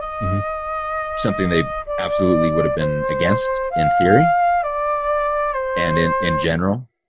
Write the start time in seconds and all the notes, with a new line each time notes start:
0.00 D#5
1.85 D5
2.79 C5
3.70 F5
4.63 D5
5.53 C5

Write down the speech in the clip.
Mhm. something they absolutely would have been against in theory and in in general.